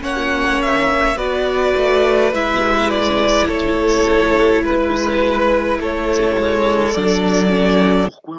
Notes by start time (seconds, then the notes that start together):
0.00 A#3 C#4 C#5 F#5
0.61 E5
1.16 B3 F#4 B4 D5
1.76 A3
2.32 G#3 E4 E5
2.89 D5
3.47 A3 A4 C#5
4.62 G#3 B4
5.78 A3 A4 C#5
6.37 G#3
6.92 F#3 D4 D5
7.49 C#4